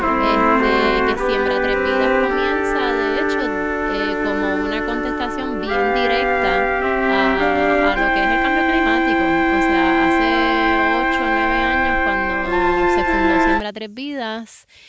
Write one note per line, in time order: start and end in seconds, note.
0.00 1.18 A3
0.00 1.17 C4
0.00 0.58 E4
0.00 1.13 C5
0.60 1.17 F#4
1.15 1.73 B3
1.15 6.81 D4
1.15 3.45 G4
1.15 2.29 B4
1.73 2.29 C4
2.29 5.69 D4
2.29 5.68 A4
3.45 5.66 F#4
5.66 6.83 B3
5.66 7.92 G4
5.66 6.81 F5
6.81 7.38 C4
6.81 12.46 C4
6.81 7.38 E5
7.39 7.95 D4
7.39 7.95 F5
7.93 12.48 E4
7.93 13.59 C5
7.93 12.48 G5
12.46 13.59 F4
12.46 13.05 F4
12.46 13.60 A5
13.05 13.60 E4